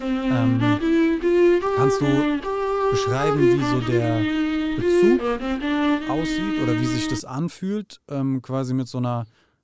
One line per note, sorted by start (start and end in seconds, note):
0.00 0.59 C4
0.60 0.80 D4
0.80 1.20 E4
1.21 1.61 F4
1.61 2.00 G4
2.00 2.40 D4
2.43 3.18 G4
3.18 3.38 G#4
3.38 3.58 F4
3.60 3.80 D4
3.81 3.90 D#4
3.90 3.99 F4
3.99 4.79 D#4
4.81 5.19 F4
5.19 5.39 A#3
5.39 5.59 C4
5.61 6.00 D4
6.00 7.20 D#4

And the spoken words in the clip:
Ja. Ähm, kannst du beschreiben, wie so der Bezug aussieht oder wie sich das anfühlt, ähm, quasi mit so einer